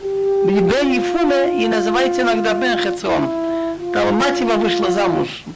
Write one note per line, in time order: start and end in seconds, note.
0.00 0.76 G4
0.76 3.02 F4
3.02 3.77 E4
3.77 5.29 F4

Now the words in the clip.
Бен Ефуна, и называется иногда Бен Херцон. Там мать его вышла замуж.